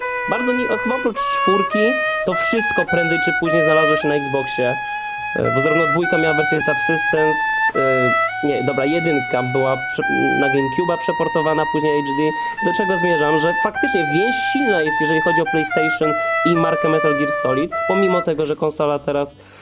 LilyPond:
\new Staff \with { instrumentName = "trumpet" } { \time 4/4 \tempo 4 = 105 b'2 cis''4 dis''4 | e''8 gis''8 fis''4 dis''4 gis''4~ | gis''4. e''4 fis''4 gis''8~ | gis''8 a''4 e''4 fis''4.~ |
fis''4. g''4 ais''4.~ | ais''2 a''2 | g''2 a''4 g''8 f''8 | e''4 d''2 e''4 | }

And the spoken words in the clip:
bardzo, nie, chyba oprócz czwórki, to wszystko prędzej czy później znalazło się na Xboxie. E, bo zarówno dwójka miała wersję Subsistence, e, nie, dobra, jedynka była na GameCube'a przeportowana, później HD. Do czego zmierzam? Że faktycznie więź silna jest, jeżeli chodzi o PlayStation i markę Metal Gear Solid, pomimo tego, że konsola teraz